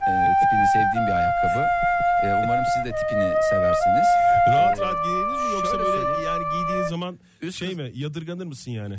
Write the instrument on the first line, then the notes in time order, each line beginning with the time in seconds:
flute
0.00 G5
0.94 F5
2.90 D#5
3.80 F5
4.77 D5